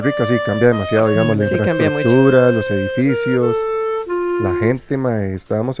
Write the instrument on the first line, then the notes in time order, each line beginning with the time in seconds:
clarinet
0.00 D5
0.69 D#5
1.02 C#5
1.37 C5
3.06 A#4
3.39 A4
4.06 F4